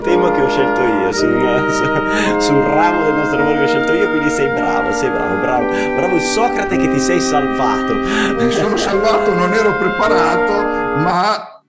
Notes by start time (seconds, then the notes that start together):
0.00 G#3 D4 A#4
0.06 F4
1.11 G3 D#4 A#4 D#5
2.21 G#3 C5
2.28 F5
3.34 A#3 A#4
4.48 D4
5.04 G#4
5.56 B3 G4 G5
6.69 C4 D#4 D#5
8.34 A#3
8.91 G#3 C5 F5
10.01 A#3 D4 A#4
10.57 G#4